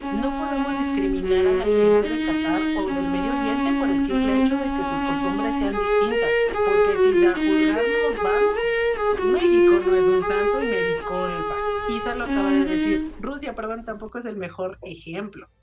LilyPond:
\new Staff \with { instrumentName = "viola" } { \time 4/4 \tempo 4 = 147 cis'2. fis4 | gis4 dis'2 cis'4~ | cis'2 c'4 cis'4~ | cis'2 gis'4 ais'4 |
gis'4 fis'8 f'8 dis'4 ais'4 | gis'4 ais'4 gis'8 fis'8 f'4 | fis'4 gis'4 ais'4 gis'4~ | gis'2 cis'4 dis'4 | }